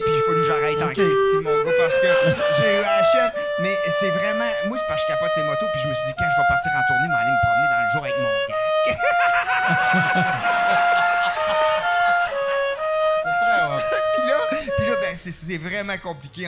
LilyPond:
\new Staff \with { instrumentName = "clarinet" } { \time 4/4 \tempo 4 = 127 a'2 g'4 a'8 b'8 | c''4 d''4 e''4 d''4~ | d''2 dis''2~ | dis''4 f''4 fis''4 f''4~ |
f''4 cis''4 dis''4 f''4 | fis''2 f''2 | dis''4 f''4 cis''4 dis''4 | f''4 dis''2 cis''4 | }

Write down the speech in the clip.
puis il fallu que j'arrête en Ok. Christie, mon gars, parce que j'ai eu la chaîne. Mais c'est vraiment... Moi, c'est parce que je capote ces motos, puis je me suis dit, quand je vais partir en tournée, m'aller me promener dans le jour avec mon gag. C'est très hot. puis là, puis là ben, c'est, vraiment compliqué,